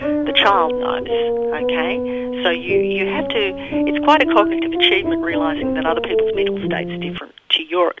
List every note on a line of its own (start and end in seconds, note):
0.00 0.26 D4
0.26 0.52 C#4
0.52 1.05 B3
1.08 1.58 A#3
1.58 2.64 B3
2.69 3.16 G3
3.16 3.69 C#4
3.71 4.24 D4
4.24 4.74 E4
4.74 5.01 F4
5.04 5.30 E4
5.31 5.58 D4
5.61 5.85 C4
5.85 6.09 A#3
6.09 6.34 A3
6.34 6.60 G3
6.62 7.15 F3